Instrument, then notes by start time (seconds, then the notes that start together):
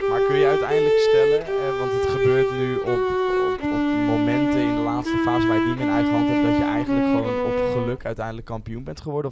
violin
0.00 G4
0.69 A4
1.46 G4
2.86 F#4
3.60 D4
5.04 E4
5.79 D4
6.86 C#4
7.23 B3